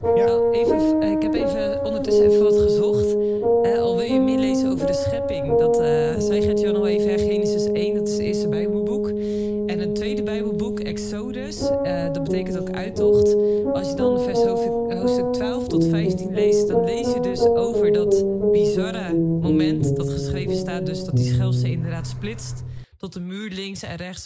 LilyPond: \new Staff \with { instrumentName = "tuba" } { \time 4/4 \tempo 4 = 88 ais4 dis'4 cis'4 gis4~ | gis4 ais4 c'4 cis'4 | ais4 gis2.~ | gis1~ |
gis4 cis'4 fis4 gis4 | cis'8 b8 ais4 b4 e8 fis8 | gis8 ais8 b8 ais8 gis8 g8 gis8 fis8 | e8 dis8 cis4 fis4 b,4 | }